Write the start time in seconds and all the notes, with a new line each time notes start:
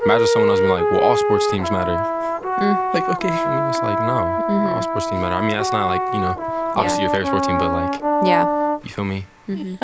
0.00 A#4
0.77 G#4
1.62 E4
2.42 F#4
3.19 E4
5.58 F#4
6.37 E4
6.82 D4
7.20 C#4
8.00 D4